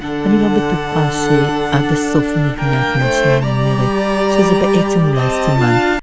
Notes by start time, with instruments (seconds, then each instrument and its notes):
0.00 cello D3, viola D4, violin A4 F#5
1.71 cello D4
2.56 cello A#3, violin A#4 G5
3.01 cello A3, violin C5
3.41 cello G3, viola G4, violin D5 A#5
5.14 cello C4, violin D#5 A5
5.55 cello D4, viola F4, violin F5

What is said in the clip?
ואני לא בטוחה שעד הסוף היא מבינה את מה שאני אומרת, שזה בעצם אולי סימן